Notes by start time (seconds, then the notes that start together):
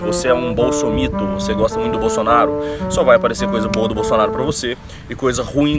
0.00 F3
0.24 E3
0.57 D3
1.11 G3
1.69 A3
2.25 D3
2.78 F#3
3.37 G3
3.94 A3